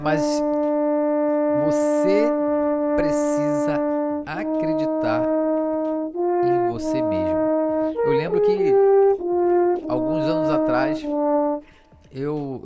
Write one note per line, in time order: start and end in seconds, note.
0.00 4.29 D4
4.33 6.14 D#4
6.14 6.73 F4
6.73 7.95 D#4
7.95 8.25 A#4
8.28 8.56 G#4
8.56 9.17 G4
9.19 9.80 F4
9.82 11.01 D#4
11.01 11.63 D4